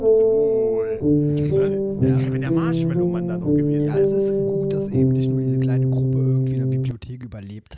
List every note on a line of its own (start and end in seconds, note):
0.00 0.98 A3
1.01 1.49 D3
1.49 1.98 G3
1.99 2.46 C3
2.46 2.94 E3
2.94 3.43 F3
3.43 3.92 D3
3.92 4.90 G3
4.93 6.90 C3